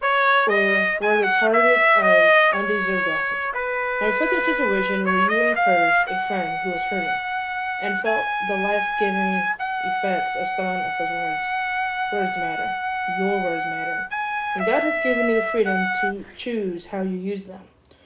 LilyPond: \new Staff \with { instrumentName = "trumpet" } { \time 4/4 \tempo 4 = 119 cis''4 dis''4 gis''8 fis''8 e''4 | dis''4 cis''2 b'4~ | b'2 cis''8 dis''8 f''4 | fis''1 |
gis''2. fis''4~ | fis''1~ | fis''1 | gis''4 e''2 fis''4 | }